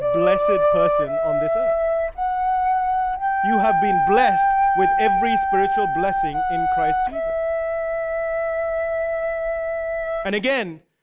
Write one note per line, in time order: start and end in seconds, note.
0.00 1.05 D5
1.06 2.11 E5
2.14 3.16 F#5
3.16 6.30 G5
6.30 7.09 F#5
7.11 10.26 E5